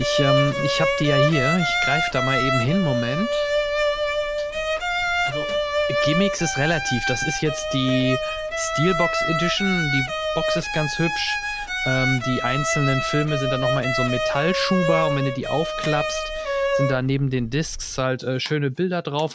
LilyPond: \new Staff \with { instrumentName = "violin" } { \time 4/4 \tempo 4 = 113 d''4 cis''4 d''8 e''8 f''4 | e''4 d''2.~ | d''8 dis''8 f''4 d''2 | g''2 dis''2 |
e''2 fis''4 dis''4 | gis''2 fis''4 e''4~ | e''4 dis''4 e''8 dis''8 cis''4~ | cis''4 dis''2 cis''4 | }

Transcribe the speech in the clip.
Ich, ähm, ich habe die ja hier. Ich greife da mal eben hin. Moment. Also, Gimmicks ist relativ. Das ist jetzt die Steelbox Edition. Die Box ist ganz hübsch. Ähm, die einzelnen Filme sind dann nochmal in so einem Metallschuber und wenn du die aufklappst, sind da neben den Discs halt äh, schöne Bilder drauf.